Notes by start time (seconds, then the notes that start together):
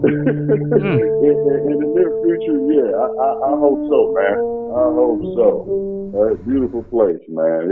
0.00 D3
0.87 A3
3.45 D4
3.89 A3
4.31 A#3
4.75 D#4
5.20 F#3
5.67 G3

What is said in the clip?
Hmm. in, in, in the near future, yeah, I, I, I hope so, man. I hope so. Uh, beautiful place, man.